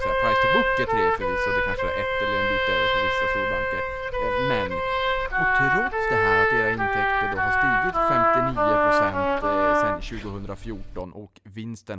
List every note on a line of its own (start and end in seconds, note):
0.00 0.87 C5
0.87 1.16 A4
1.20 1.77 B4
1.77 4.12 C5
4.12 4.69 B4
4.69 5.28 C5
5.30 5.89 F#4
5.91 6.77 A4
6.77 7.36 G4
7.36 7.92 F#4
7.92 8.51 E4
8.55 9.11 D4
9.11 9.40 C#4
9.40 9.99 D4